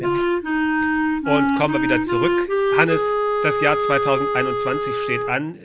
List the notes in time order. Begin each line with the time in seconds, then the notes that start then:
0.00 F4
0.41 D#4
1.21 C#4
1.65 D#4
2.05 F4
2.47 G4
2.86 G#4